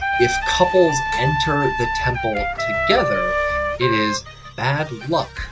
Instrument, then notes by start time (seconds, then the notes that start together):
trumpet
0.00 G5
0.42 A5
2.14 G5
2.34 F5
2.57 E5
2.96 D5
3.80 C5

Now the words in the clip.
if couples enter the temple together, it is bad luck